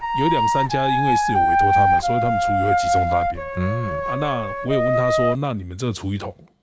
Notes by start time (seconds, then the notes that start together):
0.00 A#5
0.69 G#5
1.34 G5
2.01 F5
3.35 C#5
4.67 D#5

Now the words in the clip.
有两三家，因为是有委托他们，所以他们厨余会集中在那边。嗯啊，那我也问他说，那你们这个厨余桶